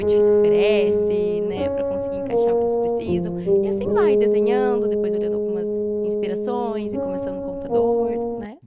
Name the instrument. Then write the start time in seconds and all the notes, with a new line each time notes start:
tuba
0.00 G#3
1.56 C#4
2.29 A#3
3.07 F3
3.45 G3
3.85 G#3
6.92 C#4
7.69 A#3